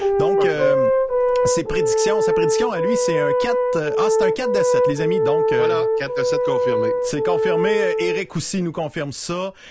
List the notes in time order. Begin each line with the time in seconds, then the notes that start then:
0.00 G4
0.58 C5
1.08 B4
1.65 A4
2.73 B4
3.83 A4
4.40 B4
4.95 A4
6.06 B4
7.15 A4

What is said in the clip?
Donc. Euh, ses prédictions, sa prédiction à lui, c'est un 4, euh, ah, c'est un 4 de 7, les amis. Donc, euh, Voilà, 4 de 7 confirmé. c'est confirmé. Euh, Eric aussi nous confirme ça.